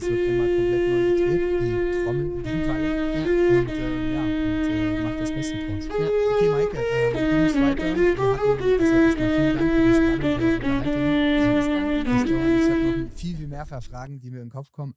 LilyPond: \new Staff \with { instrumentName = "viola" } { \time 4/4 \tempo 4 = 147 f'1~ | f'2 dis'2 | f'4 dis'2.~ | dis'2~ dis'8 gis'4.~ |
gis'8 ais'4 dis'4 cis'8 dis'8 f'8 | g'8 gis'8 fis'8 e'4 dis'4 e'8~ | e'4 d'8 e'8 cis'8 d'4.~ | d'4. b8 e'2 | }